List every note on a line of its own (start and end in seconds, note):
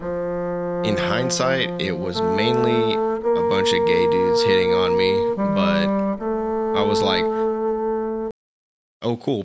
0.00 2.13 F3
2.13 3.20 A3
3.22 5.36 A#3
5.36 6.16 G3
6.19 8.31 A3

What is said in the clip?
in hindsight, it was mainly a bunch of gay dudes hitting on me, but I was like, "Oh, cool!